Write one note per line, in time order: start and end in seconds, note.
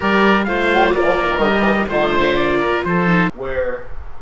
0.00 0.47 G3
0.00 0.44 G4
0.00 0.45 A#4
0.00 0.44 D5
0.44 0.93 A3
0.44 1.41 F4
0.44 0.94 C5
0.44 0.91 F5
0.93 1.38 A#3
0.93 1.88 A#4
0.93 1.41 D5
1.38 1.85 G3
1.38 1.88 G4
1.38 1.88 D#5
1.88 2.35 A3
1.88 3.07 F4
1.88 2.59 C5
1.88 2.35 C5
2.35 2.83 A#3
2.35 2.83 D5
2.60 2.83 A#4
2.84 3.30 F3
2.84 3.30 A4
2.84 3.30 C5
3.07 3.30 D#4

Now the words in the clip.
fully open world Pokemon game where